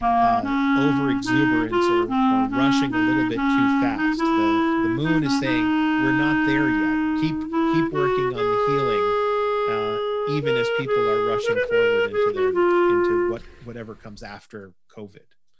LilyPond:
\new Staff \with { instrumentName = "clarinet" } { \time 4/4 \tempo 4 = 144 ais4 cis'2 dis'4 | f'4 c'4 cis'4 dis'4 | cis'4. dis'8 e'2 | dis'8 cis'8 dis'2.~ |
dis'2 e'4 fis'4 | gis'1~ | gis'4 ais'4 gis'4. ais'16 b'16 | ais'4 gis'8 fis'8 f'2 | }